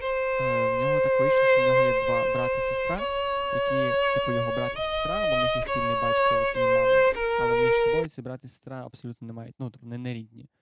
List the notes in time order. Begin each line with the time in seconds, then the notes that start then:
0.00 C5
2.98 C#5
4.76 D#5
5.67 C#5
6.54 C5
7.14 A#4